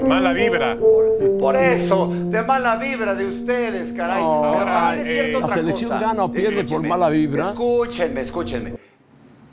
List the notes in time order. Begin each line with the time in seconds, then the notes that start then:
0.00 C4
0.37 A#3
0.81 A3
1.19 G3
1.59 F3
2.38 A#3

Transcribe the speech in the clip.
mala vibra. Por, por eso, de mala vibra de ustedes, caray. No, Pero también es eh, cierta la otra selección cosa. gana o pierde por mala vibra. Escúchenme, escúchenme.